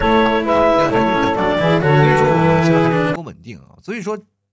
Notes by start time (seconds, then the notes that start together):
0.00 A3 E4 A4 C#5
0.45 G#3 B4 E5
0.89 A3 A4 C#5
1.11 C#4
1.35 F#3 D4 D5
1.58 E3 E4 G#4
1.80 D3 F#4 A4 C#5
2.04 B4
2.25 E3 E4
2.67 G#4
2.92 D4